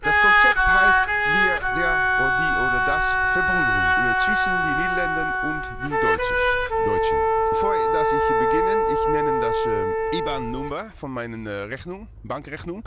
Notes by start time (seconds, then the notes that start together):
0.03 G#4
0.55 F#4
1.06 G#4
1.61 F#4
5.91 A4
6.18 B4
6.70 A4